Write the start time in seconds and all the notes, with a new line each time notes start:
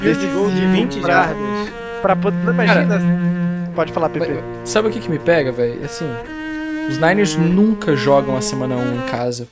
0.00 C#4
0.42 F#3
0.84 C#3
1.25 G#3
1.68 A#3
2.07 F3
3.73 A#2
5.83 A#3
6.26 D#4
7.09 D#3
7.52 G#3
8.77 C#4
8.95 C4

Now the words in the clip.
field goal de 20 pra, jardas. Pra, não imagina. Cara, pode falar, Pepe. Sabe o que, que me pega, velho? Assim, os Niners nunca jogam a semana 1 em casa,